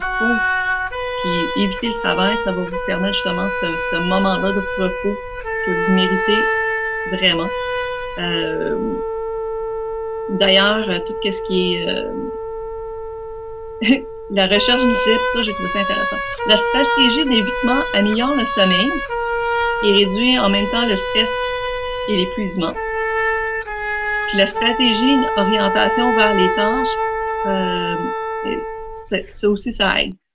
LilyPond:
\new Staff \with { instrumentName = "oboe" } { \time 4/4 \tempo 4 = 66 fis'4 b'4 ais'4 b'4~ | b'2 a'2 | b'4 a'2.~ | a'1 |
b'4 cis''4 ais'4 b'4 | cis''4 ais'4 b'2~ | b'4 a'4 gis'4 a'4~ | a'1 | }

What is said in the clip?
se trouve, puis éviter le travail, ça va vous permettre justement ce, moment-là de repos que vous méritez vraiment. Euh, D'ailleurs, tout ce qui est euh, la recherche du zip, ça, j'ai trouvé ça intéressant. La stratégie d'évitement améliore le sommeil, et réduire en même temps le stress et l'épuisement. Puis la stratégie d'orientation vers les tâches, euh, ça aussi, ça aide.